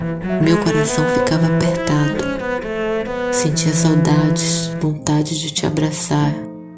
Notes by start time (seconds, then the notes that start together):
0.00 E3
0.23 F#3
0.44 G#3
0.66 A3
0.87 B3
1.31 E3
1.75 E4
1.95 D#4
2.18 C#4
2.39 B3
2.63 A3
3.06 B3
3.52 E3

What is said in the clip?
meu coração ficava apertado. Sentia saudades, vontade de te abraçar